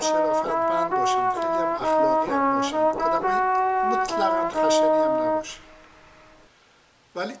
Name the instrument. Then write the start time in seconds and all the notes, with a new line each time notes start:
trombone
0.00 D#4
0.47 E4
0.90 F#4
1.35 E4
1.81 D#4
2.29 C#4
2.71 D#4
2.98 E4
3.22 F#4
4.09 E4
4.53 D#4